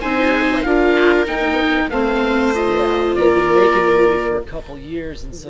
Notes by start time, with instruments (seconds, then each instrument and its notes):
0.00 bassoon C4, viola D#4 C5, oboe G#5
0.62 bassoon D4, viola F4 A#4, oboe F5
1.25 viola D#4, bassoon D#4, oboe G5
1.90 bassoon A3, viola C4 C5, oboe F5
2.54 viola F4, oboe D#5
3.15 bassoon A#3, viola A#4, oboe D5